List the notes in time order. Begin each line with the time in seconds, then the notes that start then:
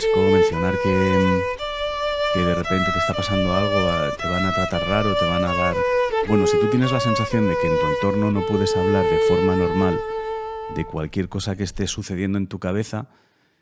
0.00 A4
0.52 B4
1.58 D5
2.64 E5
3.13 D5
4.19 E5
4.73 D5
5.46 C#5
5.72 B4
6.11 A4
6.27 G#4
6.82 C#5
7.30 B4
8.33 A4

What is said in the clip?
psicólogo, mencionar que em, que de repente te está pasando algo, te van a tratar raro, te van a dar... Bueno, si tú tienes la sensación de que en tu entorno no puedes hablar de forma normal de cualquier cosa que esté sucediendo en tu cabeza,